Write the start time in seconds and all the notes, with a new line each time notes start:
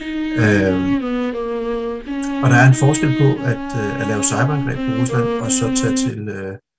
0.00 D#4
0.66 C#4
1.00 B3
1.33 A#3
2.06 C#4
2.71 D#4
3.36 C#4
4.75 C4
5.09 A#3
5.44 C4